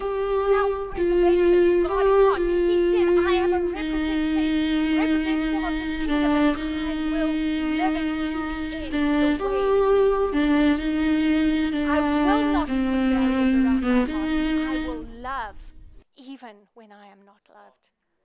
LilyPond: \new Staff \with { instrumentName = "viola" } { \time 4/4 \tempo 4 = 128 g'2 f'2 | g'4 f'2. | dis'1~ | dis'4 d'4 dis'2~ |
dis'2. d'4 | g'2 d'4 dis'4~ | dis'4 d'2 c'4~ | c'4. b8 dis'2 | }